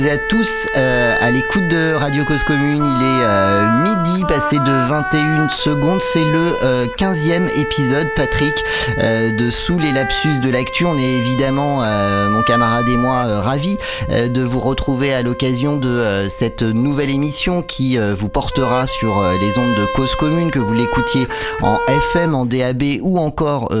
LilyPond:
\new Staff \with { instrumentName = "oboe" } { \time 4/4 \tempo 4 = 86 a'2. gis'4 | e'2 d'8 e'8 fis'4 | b'2 a'2~ | a'2 g'4 c''4~ |
c''4 d''2 c''4~ | c''1~ | c''2~ c''8 b'8 c''4~ | c''4. ais'4 a'8 ais'4 | }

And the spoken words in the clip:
et à tous euh, à l'écoute de Radio Cause Commune. Il est euh, midi passé de 21 secondes. C'est le euh, 15e épisode, Patrick, euh, de Sous les lapsus de l'actu. On est évidemment, euh, mon camarade et moi, ravis de vous retrouver à l'occasion de cette nouvelle émission qui vous portera sur les ondes de Cause Commune, que vous l'écoutiez en FM, en DAB ou encore